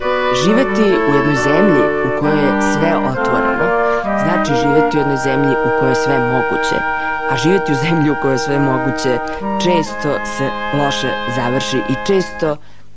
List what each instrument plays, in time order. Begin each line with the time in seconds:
0.00 bassoon B3, clarinet F#4, oboe B4, flute D5
0.45 bassoon F#3, oboe A4
0.66 bassoon G3
0.87 bassoon A3, clarinet E4, flute C#5
1.33 bassoon D3, clarinet F#4, flute D5
2.21 bassoon G3, clarinet D4, oboe G4, flute A#4
3.12 bassoon A3, clarinet C4, oboe F4, flute C5
3.56 bassoon A#3, clarinet A#3, flute D5
4.02 bassoon G3, oboe G4, flute D#5
4.26 clarinet D#4
4.46 bassoon A#3, oboe A#4, flute F5
4.71 clarinet D4
4.92 bassoon D#3, clarinet D#4, flute G5
8.50 bassoon D#4
9.39 bassoon G3, flute A#5
9.84 bassoon G#3, oboe C5, flute G#5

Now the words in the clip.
Živeti u jednoj zemlji u kojoj je sve otvoreno, znači živeti u jednoj zemlji u kojoj je sve moguće. A živeti u zemlji u kojoj je sve moguće često se loše završi i često